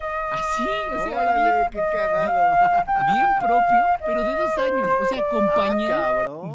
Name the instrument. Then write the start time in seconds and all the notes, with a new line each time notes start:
flute
0.00 D#5
1.13 F5
1.74 D#5
2.26 F5
2.86 G5
3.40 F5
4.00 D#5
4.57 C5
5.16 D5
5.70 D#5